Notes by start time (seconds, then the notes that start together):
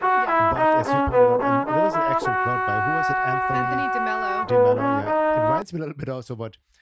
0.01 F#4
0.27 E4
0.56 D#4
0.85 C#4
1.11 B3
1.41 C#4
1.66 D#4
1.93 E4
2.24 F#4
4.48 B3
4.76 C#4
5.05 D#4